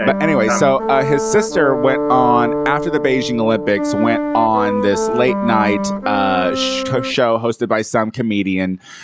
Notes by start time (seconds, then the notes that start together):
0.00 G3
0.77 A3
1.48 D3
3.74 D4
4.52 B3
4.90 A3
5.25 G3
6.00 C4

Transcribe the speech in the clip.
Yeah, but anyway, dumb. so uh, his sister went on after the Beijing Olympics. Went on this late night uh, sh- show hosted by some comedian